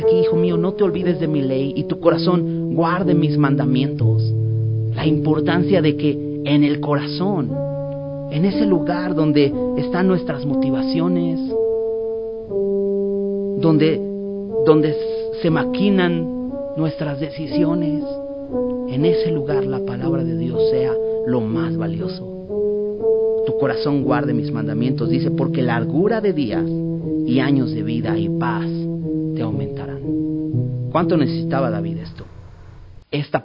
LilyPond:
\new Staff \with { instrumentName = "tuba" } { \time 4/4 \tempo 4 = 60 a8 gis8 fis4 e4 d4 | a,4 d2~ d8 cis'8~ | cis'8 d'4 b4 c'4 a8~ | a8 g2 a4 b8~ |
b8 cis'4 d'8 cis'8 b8 a8 g8 | e8 a4 e8 fis8 gis8 a4 | d4 e4 fis8 e8 dis4 | e4 dis8 cis8 dis8 b,8 e4 | }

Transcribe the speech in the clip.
aquí, hijo mío, no te olvides de mi ley y tu corazón guarde mis mandamientos. La importancia de que en el corazón, en ese lugar donde están nuestras motivaciones, donde, donde se maquinan nuestras decisiones, en ese lugar la palabra de Dios sea lo más valioso tu corazón guarde mis mandamientos. Dice, porque largura de días y años de vida y paz te aumentarán. ¿Cuánto necesitaba David esto? Esta